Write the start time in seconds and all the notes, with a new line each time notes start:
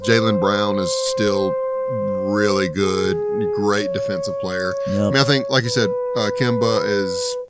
0.00 C5
2.79 G#4
3.74 C#5
5.62 B4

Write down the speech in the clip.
Jaylen Brown is still really good, great defensive player. I mean, I think, like you said, uh, Kemba is